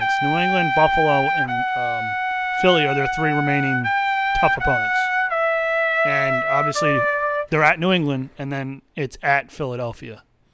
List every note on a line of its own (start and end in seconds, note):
0.00 1.46 G5
1.47 3.83 F#5
3.83 4.57 G5
4.59 5.29 F#5
5.29 6.74 E5
6.74 7.47 D5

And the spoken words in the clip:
It's New England, Buffalo, and um, Philly are their three remaining tough opponents, and obviously they're at New England, and then it's at Philadelphia,